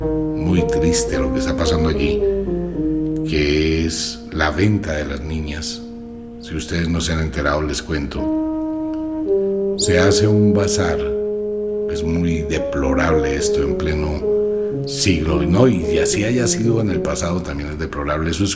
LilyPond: \new Staff \with { instrumentName = "tuba" } { \time 4/4 \tempo 4 = 110 dis4 ais4 c'4 ais8 gis8 | g8 f8 dis4 ais2~ | ais1~ | ais2. dis'4~ |
dis'4 g4 gis2~ | gis2. cis'8 c'8 | ais8 gis8 fis4 gis4 cis4 | f8 fis8 gis8 fis8 f8 cis8 fis4 | }